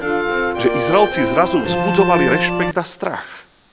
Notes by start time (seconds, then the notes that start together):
0.00 D4 F4 A4 F5
0.29 C4
0.54 A#3 D5 G5
1.09 C4 E4 C5
1.65 F3 F4 A5
2.47 D5